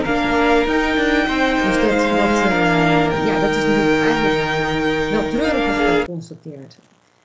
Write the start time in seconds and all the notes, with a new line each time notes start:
0.00 A#3 A#4 F5
0.07 D4
0.66 D#4 G5
0.96 D4
1.27 C4 C5
1.59 A#3
1.89 G#3 F5
2.48 A#3 D4 A#4
3.10 D#3 D#4 G5
5.42 A#3 D4 F5
5.77 G#4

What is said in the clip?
in zit. Dus dat, dat, uh, ja, dat is natuurlijk eigenlijk wel treurig als je dat constateert.